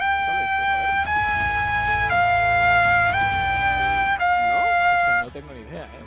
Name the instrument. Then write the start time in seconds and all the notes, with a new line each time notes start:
trumpet
0.00 G5
1.05 G#5
2.09 F5
3.12 G5
4.19 F5